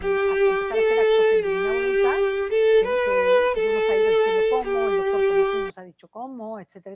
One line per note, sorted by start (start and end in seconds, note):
0.02 0.72 G4
0.72 1.42 A4
1.42 2.49 G4
2.50 2.84 A4
2.84 3.54 B4
3.54 4.61 A4
4.64 5.70 G4